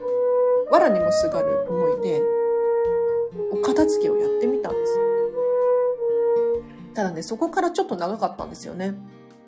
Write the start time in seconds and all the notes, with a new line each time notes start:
0.00 B4
0.66 D#5
1.32 C#5
1.66 B4
1.98 A#4
3.35 G#4
4.66 A#4
5.33 B4
5.98 A#4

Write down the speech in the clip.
藁にもすがる思いで、お片付けをやってみたんです。ただね、そこからちょっと長かったんですよね。